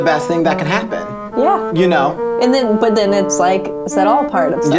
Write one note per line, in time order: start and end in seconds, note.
0.00 0.41 B3
0.43 0.86 F#3
0.88 1.30 G#3
1.30 1.74 A3
1.74 2.15 F3
2.15 2.58 A#3
2.60 3.03 A3
3.03 3.89 D3
3.89 4.31 D4
4.31 4.53 C4
4.54 4.75 A#3